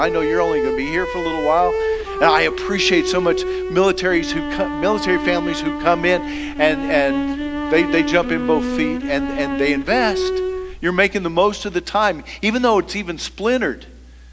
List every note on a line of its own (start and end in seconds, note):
0.00 0.82 A4
0.82 1.59 B4
1.59 2.00 A4
2.05 2.45 G4
2.45 4.08 F#4
4.08 6.55 D4
6.55 7.37 C#4
7.37 8.19 D4
8.22 9.00 B3
9.00 9.83 C#4
9.88 10.70 F#4